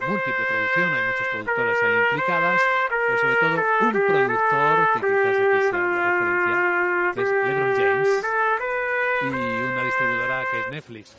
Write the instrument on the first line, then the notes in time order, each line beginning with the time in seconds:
trumpet
0.00 C5
1.46 A#4
2.17 C5
2.90 A#4
3.56 A4
3.94 G4
4.28 A4
5.02 G4
5.72 F4
7.17 G4
8.22 A4
8.59 B4
9.31 C5